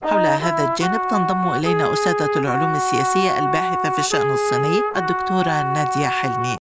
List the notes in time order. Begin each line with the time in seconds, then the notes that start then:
0.03 D#4
0.41 E4
0.80 F#4
1.64 G#4
2.46 F#4
4.10 G#4
4.94 F#4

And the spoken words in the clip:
حول هذا الجانب تنضم إلينا أستاذة العلوم السياسية الباحثة في الشأن الصيني الدكتورة نادية حلمي.